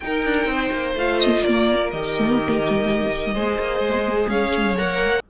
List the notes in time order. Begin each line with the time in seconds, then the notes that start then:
0.00 D#4 A#4 G5
0.25 D4
0.45 C4 C5
0.72 A#3
0.95 A3 F4 F5
1.19 D#5
1.41 A#3 A#4 D5
1.91 D#3 G4 D#5
3.34 G#3 G#4 C5
3.59 A#3
3.79 G#3
4.27 C#4 C#5 F5
4.77 A#3 A#4 F#5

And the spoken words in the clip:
据说，所有被捡到的心都会送到这里来。